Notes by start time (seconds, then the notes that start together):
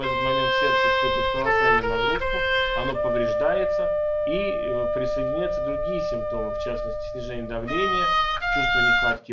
0.02 C5
1.45 A4
1.82 A#4
2.20 C5
2.93 D5
7.67 D#5
8.40 F5